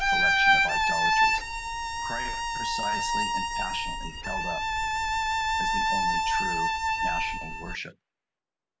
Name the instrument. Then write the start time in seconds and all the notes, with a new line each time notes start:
violin
0.00 G5
0.68 A5
1.40 A#5
4.23 A5